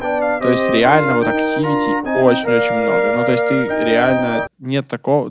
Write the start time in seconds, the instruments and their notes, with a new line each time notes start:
0.00 tuba B3, trombone D4, horn D5, trumpet G5
0.21 trumpet F5
0.40 tuba C4, trombone G4, horn C5, trumpet D#5
0.80 tuba D4, trombone F4, horn A#4, trumpet F5
1.21 trombone D#4, tuba D#4, trumpet G5
1.62 tuba D4, trombone F4, trumpet A#5
2.04 tuba C4, trombone D#4, horn D#5, trumpet G#5
2.26 trumpet G5
2.43 tuba A#3, trombone A#4, horn D5, trumpet F5
3.67 tuba D#4, horn D#5, trumpet G5
3.86 tuba D4
4.08 tuba C4, trombone D#4
4.25 tuba A#3, horn D5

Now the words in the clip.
То есть реально вот активити очень-очень много. Ну, то есть ты реально нет такого...